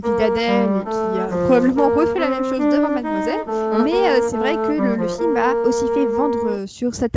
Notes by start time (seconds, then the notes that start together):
0.02 A#3
0.46 G3
0.84 A3
1.29 F3
1.75 A#3
2.16 C4
2.57 D4
3.03 D#4
3.46 A3
3.90 A#3
4.31 A3
4.77 G3
4.97 F3
5.17 A#3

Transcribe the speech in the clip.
vie d'Adèle et qui a probablement refait la même chose devant Mademoiselle. Hein mais c'est vrai que le, le film a aussi fait vendre euh, sur cet